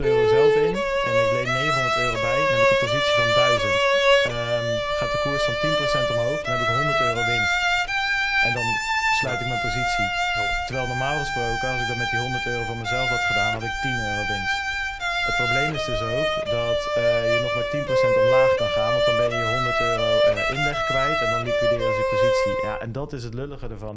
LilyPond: \new Staff \with { instrumentName = "violin" } { \time 4/4 \tempo 4 = 84 a'4 cis''4 e''4 cis''4 | d''4 cis''4 d''2~ | d''4 e''4 f''4 g''4 | a''4 f''2 g''4~ |
g''2 f''4 g''4~ | g''4 f''4 dis''4 d''4~ | d''4 c''4 d''4 e''4 | d''8 e''16 f''16 e''4 d''8 c''4. | }